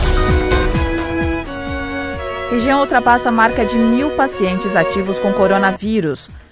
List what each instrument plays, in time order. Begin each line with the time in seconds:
0.00 cello D#4, viola F#4, violin B4 F#5
0.70 viola E4, cello E4, violin G#5
1.45 cello A#3, viola C#4, violin C#5 F#5
2.18 viola F#4, violin E5
2.85 cello B3, violin B4 D#5
4.31 cello A#3, violin C#5
5.06 cello B3, violin B4 D#5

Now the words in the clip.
Região ultrapassa a marca de mil pacientes ativos com coronavírus.